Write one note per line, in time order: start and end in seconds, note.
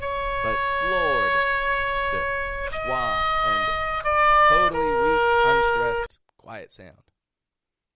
0.00 2.70 C#5
2.71 4.04 D#5
4.04 4.71 D5
4.73 6.06 A#4